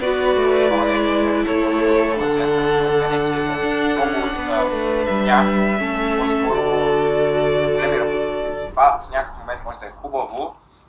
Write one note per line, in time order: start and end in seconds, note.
0.00 0.35 B3
0.00 0.69 F#4
0.00 1.44 B4
0.00 1.45 D5
0.35 0.71 A3
0.69 1.44 G#3
0.69 2.14 E4
1.44 2.20 A3
1.44 4.33 A4
1.44 2.18 C#5
2.14 3.62 D3
2.14 5.76 D4
2.14 5.05 F#5
3.62 3.98 D4
3.98 4.35 C#4
4.35 4.71 B3
4.35 5.79 B4
4.71 5.07 A3
5.05 5.79 G3
5.05 6.49 E5
5.78 6.48 A3
5.78 6.49 C#4
5.78 8.68 A4
6.48 8.65 D3
6.48 8.66 F#4
6.48 8.71 D5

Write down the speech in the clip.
м, друго такова нещо, което има нужда от усъвършенстване, според мен е, че много от а, тях са по-скоро м, големи работохолици. Това в някакъв момент може да е хубаво,